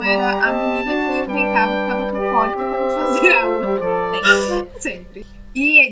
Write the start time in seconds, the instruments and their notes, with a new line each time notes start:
0.00 bassoon G3, saxophone G4, horn D5, oboe A#5
0.40 bassoon C4, horn D#5, oboe A5
0.84 bassoon D4, saxophone F#4, horn D5
1.07 horn C5
1.26 bassoon G3, saxophone D4, horn B4, oboe G5
2.14 saxophone G4, oboe D5
2.54 bassoon C4, horn C5, oboe E5
2.98 bassoon B3
3.38 bassoon A3, saxophone F4
3.60 bassoon G3, saxophone G4
3.79 bassoon F3, saxophone A4, oboe D5
4.21 bassoon G3, saxophone G4, horn B4
4.46 saxophone F4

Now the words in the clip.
era a menina que inventava que tava com cólica para não fazer aula. Sempre. Sempre. E